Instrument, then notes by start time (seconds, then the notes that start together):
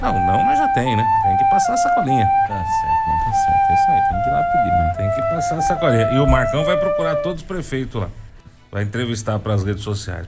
flute
0.00 G5
0.84 A5
1.23 G5
1.64 F5
2.06 G5
2.49 A5
3.30 G5
4.11 F5
4.94 E5
5.35 F5
5.57 G5
5.75 E5
6.55 D5